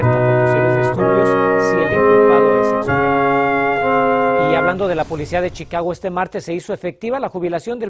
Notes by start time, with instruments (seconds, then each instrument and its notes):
0.00 tuba B2, trombone D#4, horn F#4, trumpet B4
0.95 tuba F#3, trombone C#4, horn A#4, trumpet D#5
1.90 tuba G#3, trombone C4, horn G#4
2.85 tuba C#3, trombone C#4, trumpet F5
3.80 trombone C4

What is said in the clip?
por posibles disturbios si el inculpado es exonerado. Y hablando de la policía de Chicago, este martes se hizo efectiva la jubilación del